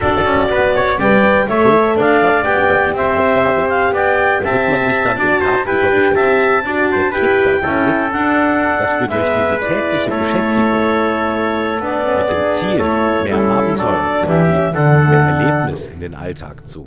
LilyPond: <<
  \new Staff \with { instrumentName = "clarinet" } { \time 4/4 \tempo 4 = 122 d''2 g''4 e''4 | f''4 g''4 e''4. f''8 | g''4 a''2~ a''8 g''8~ | g''8 a''2 g''4.~ |
g''8 fis''2 e''4 d''8~ | d''8 cis''2.~ cis''8 | d''2 cis''4 a'4 | d''4 e''4 fis''2 | }
  \new Staff \with { instrumentName = "trumpet" } { \time 4/4 a'4 b'8 cis''8 d''4 cis''4 | d''2 c''2 | d''4 e''4. d''8 c''8 b'8~ | b'8 e''4 d''8 c''8 b'4 a'8~ |
a'2~ a'8 b'4.~ | b'8 a'2.~ a'8~ | a'4 gis'4 a'4 e'4 | a'4 g'4 a'2 | }
  \new Staff \with { instrumentName = "horn" } { \time 4/4 fis'2 b'4 a'4~ | a'4 g'2.~ | g'2~ g'8 fis'4 g'8~ | g'4. fis'4 g'4 e'8~ |
e'8 d'2 b4 e'8~ | e'1 | d'8 cis'8 d'4 e'4 cis'4 | d'4. cis'8 d'8 a8 d'4 | }
  \new Staff \with { instrumentName = "double bass" } { \time 4/4 d'8 cis'8 b4 g4 a4 | d'4 b4 c'2 | b4 c'4. d'8 dis'8 e'8 | d'8 c'4 d'4 e'4 cis'8~ |
cis'8 d'2 gis4.~ | gis8 a2.~ a8 | b2 a4 g4 | fis4 e4 d2 | }
>>